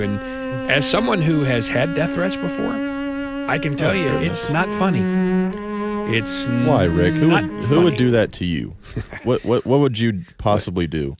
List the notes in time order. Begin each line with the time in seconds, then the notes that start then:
0.00 C4
1.30 C#4
3.91 C4
4.23 A#3
4.57 G#3
4.86 F#3
5.50 G#3
6.16 C#4
6.85 D#4
7.49 G#3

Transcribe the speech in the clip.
And as someone who has had death threats before, I can tell Oh, you goodness. it's not funny. It's Why, Rick? Who would who would do that to you? what what what would you possibly do?